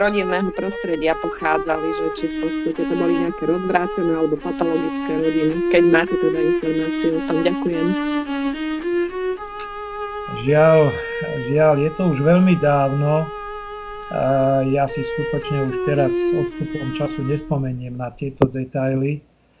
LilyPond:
\new Staff \with { instrumentName = "viola" } { \time 4/4 \tempo 4 = 109 gis'4 ais'4 gis'8 g'8 gis'4 | dis'4 cis'4 gis'2 | cis'4. dis'8 f'4 fis'8 f'8 | dis'4 cis'4 d'4 cis'8 dis'8 |
f'8 fis'8 gis'2 ais'4~ | ais'4 gis'2.~ | gis'2. ais'4 | gis'8 fis'8 f'4 dis'2 | }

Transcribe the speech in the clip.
rodinného prostredia pochádzali, že či v podstate to boli nejaké rozvrátené alebo patologické rodiny, keď máte teda informácie o tom. Ďakujem. Žiaľ, žiaľ, je to už veľmi dávno. Ja si skutočne už teraz s odstupom času nespomeniem na tieto detaily,